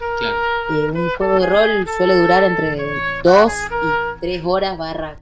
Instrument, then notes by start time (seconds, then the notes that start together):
oboe
0.00 A#4
0.94 B4
1.20 A4
1.40 G#4
1.85 A4
2.77 C#5
3.25 F#4
3.46 G#4
3.70 A#4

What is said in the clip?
Claro. Eh, un juego de rol suele durar entre dos y tres horas barra